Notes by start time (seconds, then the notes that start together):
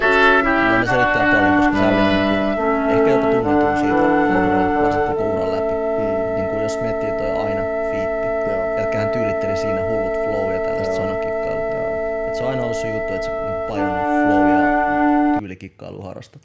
0.00 C#4 F#4 A4 E5
0.41 E4 G4
0.85 D4 F#4 F#5
1.71 G3 B4 E5
2.55 A3 C#4 A4
3.42 D3 D4 F#5
3.88 E3
4.27 F#3
4.73 D3
5.14 A3 C#4 E5
13.73 D4 F#5